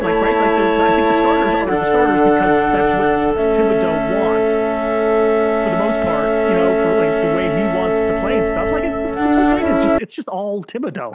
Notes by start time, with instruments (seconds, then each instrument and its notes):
0.00 bassoon A3, cello E4, clarinet C#5, flute A5
1.65 bassoon D3, cello D4, clarinet A4, flute F#5
3.34 bassoon A3, cello C#4, flute E5
9.13 cello D4, bassoon D4, flute F#5
9.59 bassoon C#4, cello E4, flute E5